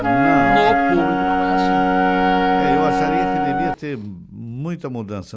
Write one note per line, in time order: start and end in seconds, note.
0.00 3.74 C#4
0.00 0.94 C#4
0.00 0.96 G#4
0.00 0.95 F5
0.94 3.74 F#3
0.94 3.74 A#4
0.94 3.74 F#5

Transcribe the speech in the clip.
Não. No público não é assim. É, eu acharia que devia ter muita mudança.